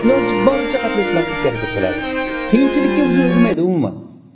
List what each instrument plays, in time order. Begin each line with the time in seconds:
0.00 cello A#2, viola D4, violin F4 A#4
0.49 cello A#3, violin A#4 F5
0.76 cello C4, viola D#4
1.01 cello D4, viola F4
1.28 cello A#3, viola D4
1.54 viola D#4, cello D#4, violin G5
1.78 cello D4
2.01 cello C4, violin C5
2.29 cello A#3
2.51 cello G#3, viola F4, violin G#5
2.78 cello G3
3.04 cello F3
3.27 violin C#5